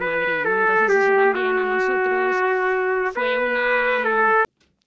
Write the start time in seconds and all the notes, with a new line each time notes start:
0.00 B4
0.44 A4
0.89 G4
1.34 F#4
3.15 B4
4.04 A4